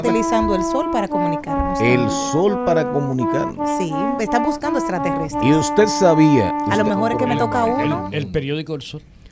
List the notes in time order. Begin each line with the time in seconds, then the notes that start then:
0.00 E4
1.07 D4
1.43 C#4
2.44 B3
3.15 E4
3.55 D4
3.86 C#4
4.23 D4
4.60 E4
4.92 C#4
5.27 D4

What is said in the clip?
utilizando el sol para comunicarnos. el también. sol para comunicarnos. Sí, están buscando extraterrestres. Y usted sabía. A lo mejor es que me toca uno. El periódico El Sol.